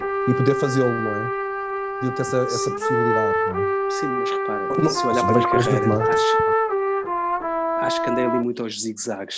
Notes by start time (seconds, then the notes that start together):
0.00 G4
2.80 A4
3.53 G4
4.94 F4
5.63 G4
5.99 A4
6.69 G4
7.05 F4
7.41 E4